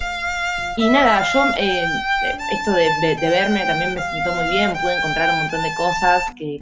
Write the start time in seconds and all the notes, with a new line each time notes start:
0.00 F5
0.79 E5
1.18 F5
1.59 G5
2.38 A5
3.17 G5
3.97 F5
4.74 G5
5.49 A5